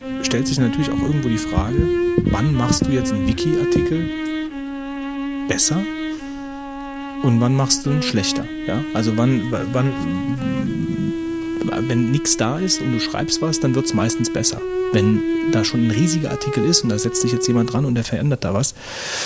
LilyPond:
\new Staff \with { instrumentName = "viola" } { \time 4/4 \tempo 4 = 107 c'4 cis'4 dis'4 f'4 | dis'8 d'8 c'4 f'4 dis'4 | cis'2 dis'4 cis'4~ | cis'2 b8 cis'8 dis'4~ |
dis'4 cis'4. c'8 e'4~ | e'2~ e'8 dis'4 e'8~ | e'2 fis'4 e'4 | dis'4 gis'4 fis'2 | }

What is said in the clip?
stellt sich natürlich auch irgendwo die Frage, wann machst du jetzt einen Wiki-Artikel besser und wann machst du einen schlechter? Ja? Also wann, wann wenn nichts da ist und du schreibst was, dann wird es meistens besser. Wenn da schon ein riesiger Artikel ist und da setzt sich jetzt jemand dran und der verändert da was,